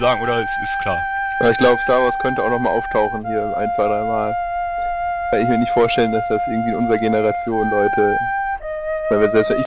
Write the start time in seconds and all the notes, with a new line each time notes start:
0.00 G5
3.22 F5
7.50 G5
8.60 D#5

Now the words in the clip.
sagen, oder? Es ist klar. Aber ich glaube, Star Wars könnte auch nochmal auftauchen hier ein, zwei, drei Mal. Kann ich mir nicht vorstellen, dass das irgendwie in unserer Generation Leute, weil selbst wenn ich